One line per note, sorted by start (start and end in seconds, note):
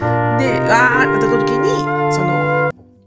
0.00 0.45 A#2
0.00 0.45 D4
0.00 0.90 F4
0.00 1.82 A#4
0.45 0.91 C3
0.45 0.90 D#4
0.91 2.71 D3
0.91 2.71 F4
0.91 1.82 G4
1.82 2.27 A4
1.82 2.71 F5
2.29 2.71 B4